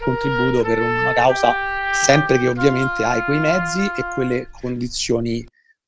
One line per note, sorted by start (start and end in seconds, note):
0.00 0.63 A#4
0.63 1.27 A4
1.28 2.55 G4
2.56 4.47 F4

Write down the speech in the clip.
contributo per una causa sempre che ovviamente hai quei mezzi e quelle condizioni